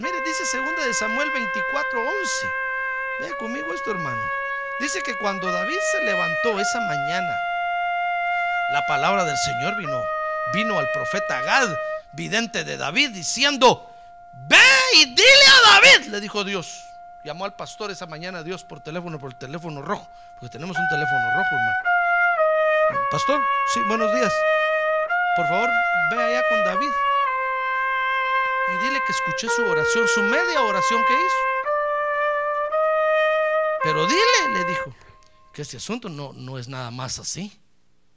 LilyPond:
\new Staff \with { instrumentName = "trumpet" } { \time 4/4 \tempo 4 = 55 c''2. cis''4~ | cis''4 dis''4 f''2~ | f''4 dis''2 f''4~ | f''1~ |
f''2. fis''4 | f''8 dis''8 cis''4 dis''4 f''4 | dis''8 cis''8 c''2 ais'4 | c''4 d''4 dis''4 c''4 | }